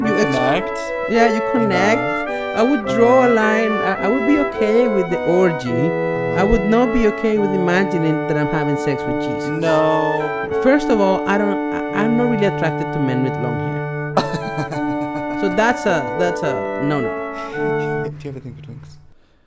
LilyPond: <<
  \new Staff \with { instrumentName = "trumpet" } { \time 4/4 \tempo 4 = 106 d''4 e''2 f''4 | g''4 e''4 d''4 e''4 | fis''2 e''2~ | e''4 fis''2.~ |
fis''4 a''4 g''8 fis''4.~ | fis''1~ | fis''4 a''8 g''8 fis''2~ | fis''4 e''2 fis''4 | }
  \new Staff \with { instrumentName = "horn" } { \time 4/4 a'4. b'8 cis''4 d''4~ | d''4 c''4 b'8 a'8 g'4 | c''4 b'4 gis'2 | a'1~ |
a'1~ | a'1~ | a'1 | b'2 a'2 | }
  \new Staff \with { instrumentName = "trombone" } { \time 4/4 fis'4 e'4 a'2 | g'2~ g'8 fis'8 e'4~ | e'4 dis'4 b2 | cis'4 d'2.~ |
d'4 e'8 d'8 e'8 cis'8 d'4~ | d'1~ | d'4 e'4 d'2~ | d'2 cis'4 a4 | }
  \new Staff \with { instrumentName = "tuba" } { \time 4/4 d'4 cis'4 a4 d'4 | b4 c'4 g4 c'8 b8 | a4 b4 e2 | a4 d2. |
d'4 cis'4. a8 d'4~ | d'4 d2.~ | d4 cis'4 d'4. cis'8 | b8 a8 g4 a4 d4 | }
>>